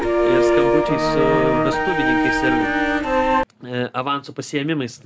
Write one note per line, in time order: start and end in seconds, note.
0.00 0.88 A#3
0.00 0.86 F4
0.00 3.00 A#4
0.00 0.87 D5
0.87 1.73 D#3
0.87 1.72 A#3
0.87 1.72 D#5
1.72 2.59 D#4
1.72 3.43 D#4
1.72 3.00 G5
2.61 3.03 D4
3.02 3.43 C4
3.02 3.43 C5
3.02 3.43 A5